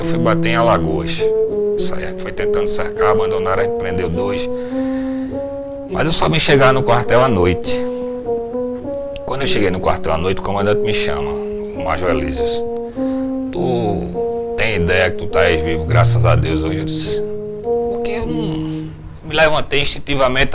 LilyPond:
\new Staff \with { instrumentName = "tuba" } { \time 4/4 \tempo 4 = 102 e2 a8 gis8 fis4 | gis4 a4 ais4 b4 | c'4 cis'4 fis4 gis4 | ais4 b4 ais8 b8 cis'4 |
fis2 gis2 | cis'8 c'8 ais4 c'4 f4 | ais4 gis4 ais4 ais,4 | dis4 gis4 ais4 dis4 | }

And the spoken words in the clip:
eu fui bater em Alagoas. Isso aí, a gente foi tentando cercar, abandonaram, a gente prendeu dois. Mas eu só vim chegar no quartel à noite. Quando eu cheguei no quartel à noite, o comandante me chama, o Major Elísias. Tu tem ideia que tu estás vivo, graças a Deus, hoje? Eu disse, porque eu não me levantei instintivamente